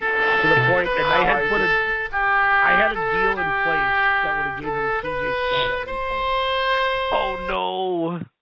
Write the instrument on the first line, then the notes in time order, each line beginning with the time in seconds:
oboe
0.00 A4
0.84 B4
1.25 A4
2.12 G4
2.94 A4
3.36 G4
4.63 A4
5.03 B4
5.86 C5